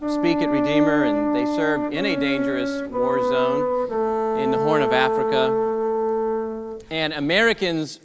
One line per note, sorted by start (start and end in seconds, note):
0.00 1.92 D4
1.92 2.89 C#4
2.91 3.88 B3
3.88 6.78 A3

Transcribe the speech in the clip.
speak at Redeemer, and they served in a dangerous war zone in the Horn of Africa. And Americans